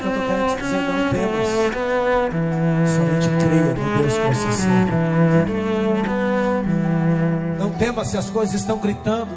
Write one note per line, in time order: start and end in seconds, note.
0.00 0.58 C4
0.60 1.15 C#4
1.15 1.72 A3
1.73 2.31 B3
2.32 3.76 E3
3.76 4.03 G#3
4.03 4.32 A3
4.33 4.58 G#3
4.58 4.87 F#3
4.90 5.47 E3
5.47 6.05 A3
6.06 6.64 B3
6.65 7.80 E3